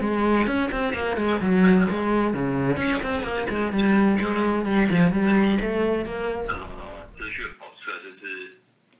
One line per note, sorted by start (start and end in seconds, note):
0.00 0.47 G#3
0.47 0.70 C#4
0.71 0.93 C4
0.93 1.16 A#3
1.16 1.40 G#3
1.40 1.87 F#3
1.89 2.33 G#3
2.33 2.77 C#3
2.77 3.00 C#4
3.02 3.22 C4
3.22 3.45 A#3
3.49 3.72 G#3
3.72 4.19 G3
4.20 4.65 G#3
4.65 4.88 G3
4.90 5.11 F3
5.11 5.58 G3
5.60 6.05 A3
6.05 6.51 A#3